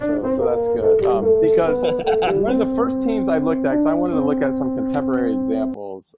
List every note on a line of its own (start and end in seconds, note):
0.00 0.19 D4
0.23 0.40 C4
0.40 0.81 A#3
0.81 1.00 A3
1.00 1.20 G3
1.21 1.62 A3
1.65 2.04 B3
2.04 2.24 A3
2.25 2.46 G3
2.47 3.69 C4
3.69 4.11 D4
4.11 5.74 C4